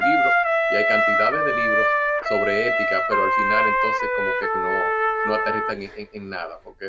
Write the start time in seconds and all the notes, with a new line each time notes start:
0.00 F5
0.44 E5
1.31 D5
2.24 E5
3.10 C5
3.99 B4
4.42 A4